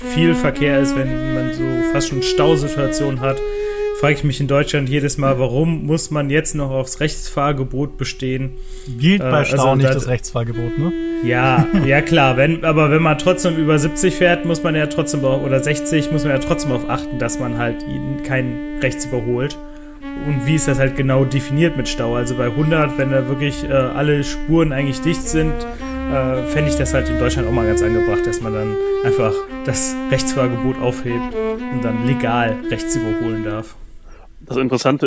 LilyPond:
\new Staff \with { instrumentName = "viola" } { \time 4/4 \tempo 4 = 57 b8 cis'8 dis'8 e'8 fis'8 dis'8 gis'4 | fis'1~ | fis'2 e'2 | d'1~ |
d'2. cis'4 | d'2.~ d'8 c'8 | ais8 c'8 d'8 dis'8 f'4 g'4 | c'4. b16 a16 b4 e'4 | }